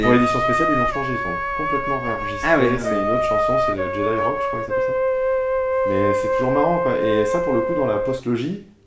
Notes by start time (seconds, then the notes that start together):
0.01 D#5
0.92 C#5
2.82 D#5
3.76 C#5
4.69 C5